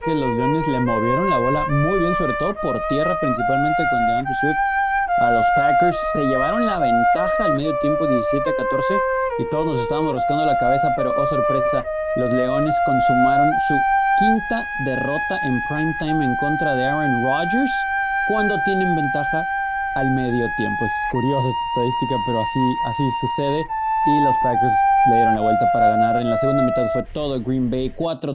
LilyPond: \new Staff \with { instrumentName = "flute" } { \time 4/4 \tempo 4 = 71 ais'4 c''4 d''4 dis''4 | f''4 g''4 f''4 dis''4 | f''8 dis''8 d''4 c''4 ais'4 | f''4 d''4 dis''4 f''4 |
g''4 gis''2 g''4~ | g''1 | gis''4 ais''2. | a''4 g''4 f''4 e''4 | }